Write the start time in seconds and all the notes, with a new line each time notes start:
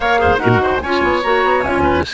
0.00 A#3 A#4 C#5 F5
0.18 G#4 C5
0.37 D#4 F#4 A#4 F#5
0.62 C5
0.81 C#4 F4 C#5 G#5
1.03 B3
1.22 A#3 F#4 A#5
1.44 B3
1.62 C#4 F4 G#5
1.82 B4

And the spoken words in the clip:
and impulses. Uh, and this